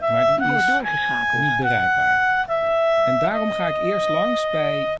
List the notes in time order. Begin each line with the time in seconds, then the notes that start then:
0.00 E5
0.39 F#5
0.83 G#5
1.62 F#5
2.47 E5
3.31 D#5